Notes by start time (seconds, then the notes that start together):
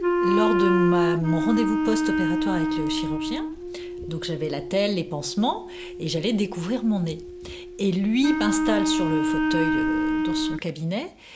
0.00 F4
1.20 D#4
3.53 F4
8.21 D#4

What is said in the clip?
Lors de mon rendez-vous post-opératoire avec le chirurgien, donc j'avais la telle, les pansements, et j'allais découvrir mon nez. Et lui m'installe sur le fauteuil euh, dans son cabinet,